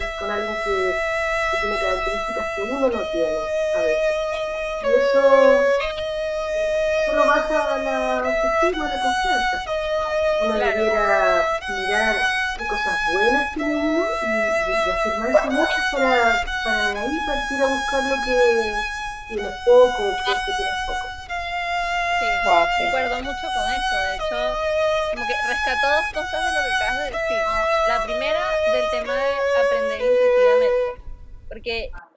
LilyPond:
\new Staff \with { instrumentName = "violin" } { \time 4/4 \tempo 4 = 62 e''2. dis''4~ | dis''4 cis''4 dis''2~ | dis''8 e''8 fis''4 dis''4 e''4 | fis''4 gis''4 e''2 |
fis''8 f''8 fis''8 gis''2~ gis''8 | fis''2 f''2 | fis''4 dis''4 gis''4 fis''4 | e''4 dis''4 cis''4 b'4 | }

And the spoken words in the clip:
con alguien que, que tiene características que uno no tiene a veces. Y eso solo baja la autoestima, la confianza. Uno debiera mirar qué cosas buenas tiene uno y, afirmarse en ellas para, para de ahí partir a buscar lo que tienes poco o crees que tienes poco. Sí, wow, sí, acuerdo mucho con eso. De hecho, como que rescató dos cosas de lo que acabas de decir. La primera, del tema de aprender intuitivamente. Porque